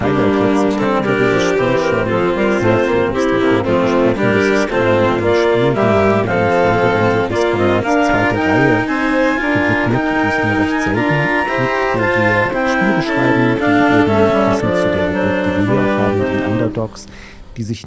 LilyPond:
<<
  \new Staff \with { instrumentName = "clarinet" } { \time 4/4 \tempo 4 = 115 g'4. a'8 ais'4 c''8 ais'8 | a'8 ais'8 c''4 g'4 f'4 | ais'4 c''4 d''4 e''4 | f''2 d''8 dis''8 f''4 |
g''4 gis''2 g''4~ | g''8 gis''8 ais''2 a''4 | g''4 a''4 f''4 e''4 | d''4 c''4 b'4 c''4 | }
  \new Staff \with { instrumentName = "violin" } { \time 4/4 d'2 g'2 | f'2 e'4 c'4 | g'4 f'2 g'4 | a'2 f'4 ais'4~ |
ais'4 c''4 ais'2~ | ais'2 c''2~ | c''8 ais'8 a'2.~ | a'2 g'2 | }
  \new Staff \with { instrumentName = "cello" } { \time 4/4 ais4. c'8 d'4 c'4~ | c'2~ c'8 ais8 a4 | d'4 c'4 ais2 | c'2 ais4. f'8 |
dis'2 f'4 dis'4~ | dis'4 f'4 g'4 f'4 | e'2 d'4 cis'4 | d'2. dis'4 | }
  \new Staff \with { instrumentName = "bassoon" } { \time 4/4 g2~ g8 f8 e4 | f8 g8 a8 ais8 c'8 c8 f4 | g4 a4 ais4 g4 | f2 ais8 c'8 d'4 |
dis'4 c'4 d'4 dis'4~ | dis'4 d'4 e'4 f'4 | c'4 cis'4 d'4 a8 g8 | f4 fis4 g4 c4 | }
>>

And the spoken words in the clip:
Highlight jetzt. Ich habe über dieses Spiel schon sehr viel bei Stay Forever gesprochen. Das ist ein ähm, Spiel, dem haben wir eine Folge unseres Formats zweite Reihe gewidmet, die es nur recht selten gibt, wo wir Spiele beschreiben, die eben passend zu der Rubrik, die wir hier auch haben mit den Underdogs, die sich